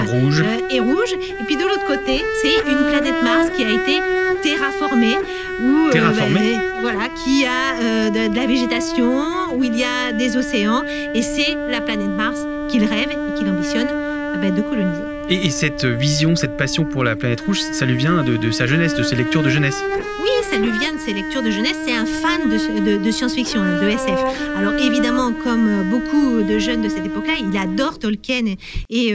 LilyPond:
\new Staff \with { instrumentName = "cello" } { \time 4/4 \tempo 4 = 69 fis'4. g'4 a'8 d'8 e'8 | fis'4 g'4 fis'2 | e'2. d'4~ | d'1~ |
d'1 | dis'4. d'8 dis'8 g'8 gis'8 g'16 f'16 | dis'2. d'8 c'8 | d'4 dis'2. | }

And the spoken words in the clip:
Rouge. euh, et rouge. Et puis de l'autre côté, c'est une planète Mars qui a été terraformé, où euh, Terraformé. ben, voilà, qui a euh, de, de la végétation, où il y a des océans, et c'est la planète Mars qu'il rêve et qu'il ambitionne euh, ben, de coloniser. Et, et cette vision, cette passion pour la planète rouge, ça lui vient de, de sa jeunesse, de ses lectures de jeunesse? Oui, ça lui vient de ses lectures de jeunesse. C'est un fan de, de- de science-fiction, hein, de SF. Alors évidemment, comme euh, beaucoup de jeunes de cette époque-là, il adore Tolkien et, et,